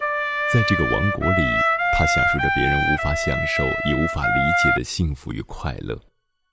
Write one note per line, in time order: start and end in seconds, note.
0.00 1.20 D5
1.21 1.78 E5
1.78 2.38 F5
2.38 2.98 G5
2.98 4.18 E5
4.22 4.78 F5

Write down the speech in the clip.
在这个王国里，他享受着别人无法享受也无法理解的幸福与快乐。